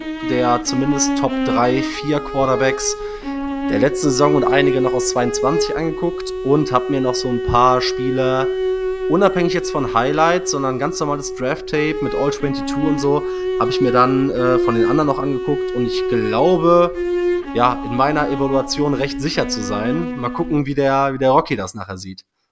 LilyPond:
\new Staff \with { instrumentName = "viola" } { \time 4/4 \tempo 4 = 93 dis'4 cis'4 c'8 dis'8 gis'4~ | gis'4 cis'4 fis'2 | gis'4 fis'2.~ | fis'1~ |
fis'2~ fis'16 gis'4 cis'8.~ | cis'16 fis'2 f'4 fis'8.~ | fis'2~ fis'16 f'8. cis'4~ | cis'2 b2 | }